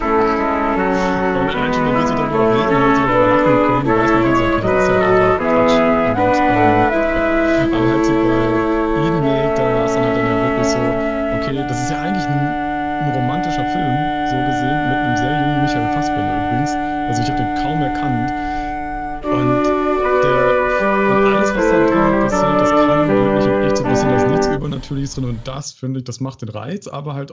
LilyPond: <<
  \new Staff \with { instrumentName = "flute" } { \time 4/4 \tempo 4 = 78 a'2 b'4 cis''4 | b'4 cis''4 dis''4 e''4 | fis''4 e''4 cis''2 | e''2. fis''4~ |
fis''1~ | fis''1~ | fis''4 d''2. | c''4 d''4 b'4 g'4 | }
  \new Staff \with { instrumentName = "trumpet" } { \time 4/4 e'4 fis'4. e'4 a'8~ | a'8 gis'8 a'8 cis''8 b'8 a'8 gis'4 | b'2 a'2~ | a'1~ |
a'1~ | a'1~ | a'2 b'2~ | b'8 a'16 g'16 a'4 g'4 d'4 | }
  \new Staff \with { instrumentName = "viola" } { \time 4/4 cis'2 b4 a8 cis'8 | d'4 e'4 fis'4 b4 | d'4 e'2. | cis'2. d'4~ |
d'1~ | d'1~ | d'4 fis'2 g'4 | e'4 d'2 b4 | }
  \new Staff \with { instrumentName = "bassoon" } { \time 4/4 a8 gis8 fis4 gis4 a4 | b4 a8 gis8 fis4 e4 | b8 a8 gis4 a2~ | a2. d4~ |
d1~ | d1~ | d4 d'4 b4 g4 | a8 g8 fis8 d8 g4 g,4 | }
>>